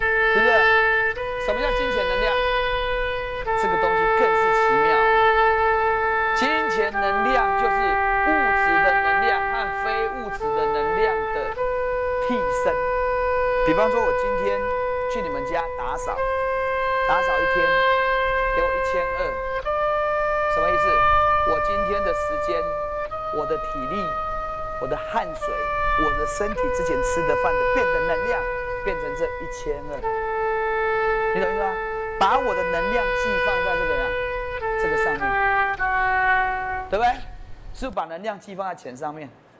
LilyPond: \new Staff \with { instrumentName = "oboe" } { \time 4/4 \tempo 4 = 52 a'4 b'2 a'4~ | a'2 g'2~ | g'4 a'4 b'2~ | b'2 c''2~ |
c''4 d''2. | dis''2 d''4 b'4~ | b'2 a'2 | b'2 a'8 g'8 fis'4 | }